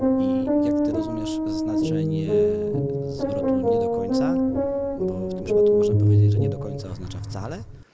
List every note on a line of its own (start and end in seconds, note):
0.00 0.45 C4
0.46 0.91 D4
0.93 1.81 D#4
1.81 2.27 D#3
2.27 2.72 G#3
2.73 3.18 C#3
3.19 3.42 C#4
3.42 3.63 C4
3.63 4.08 A#3
4.08 4.54 C4
4.54 4.98 C#4
4.98 5.44 F#3
5.48 5.90 G#3
5.90 6.35 G#2
6.38 6.83 C#3